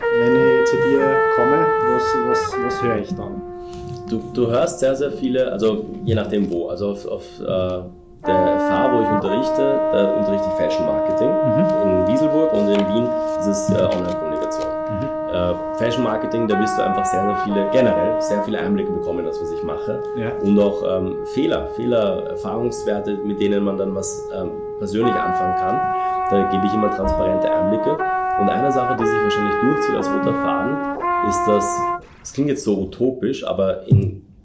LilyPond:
\new Staff \with { instrumentName = "trombone" } { \time 4/4 \tempo 4 = 60 ais'4 a'4. g'8 f'4~ | f'1~ | f'16 d'4 dis'2~ dis'8.~ | dis'1~ |
dis'8 fis'4 dis'4 gis'4.~ | gis'1~ | gis'4 fis'2 dis'4 | fis'4 gis'4 cis'4 f'4 | }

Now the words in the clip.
Wenn ich zu dir komme, was, was, was höre ich dann? Du, du hörst sehr, sehr viele, also je nachdem wo, also auf, auf äh, der FH, wo ich unterrichte, da unterrichte ich Fashion Marketing. Mhm. In Wieselburg und in Wien ist es äh, Online-Kommunikation. Mhm. Äh, Fashion Marketing, da wirst du einfach sehr, sehr viele, generell sehr viele Einblicke bekommen, das, was ich mache. Ja. Und auch ähm, Fehler, Fehler, Erfahrungswerte, mit denen man dann was ähm, persönlich anfangen kann. Da gebe ich immer transparente Einblicke. Und eine Sache, die sich wahrscheinlich durchzieht als roter Faden, ist, dass das klingt jetzt so utopisch, aber in,